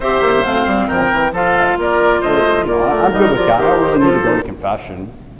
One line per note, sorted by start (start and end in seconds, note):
0.00 0.21 C4
0.00 0.45 G4
0.00 0.86 C5
0.00 0.45 E5
0.21 0.43 A#3
0.45 0.66 A3
0.45 1.34 C4
0.45 0.88 F5
0.66 0.88 G3
0.87 1.12 F3
0.87 1.31 A#4
0.87 1.33 G5
1.12 1.32 E3
1.32 1.76 F3
1.32 3.10 F4
1.32 1.77 A4
1.32 1.79 F5
1.77 2.22 A#3
1.77 2.20 A#4
1.77 2.22 D5
2.20 2.66 A3
2.20 2.65 C5
2.20 2.66 D#5
2.66 2.88 A#3
2.66 3.99 A#4
2.66 3.11 D5
2.88 3.10 A3
3.10 3.35 G3
3.10 3.33 D#4
3.10 3.34 D#5
3.33 3.55 F3
3.33 3.55 F4
3.33 3.57 D5
3.55 3.99 D#3
3.55 4.00 G4
3.55 4.42 C5
3.99 4.42 F3
3.99 4.22 F4
3.99 4.42 A4
4.22 4.42 D#4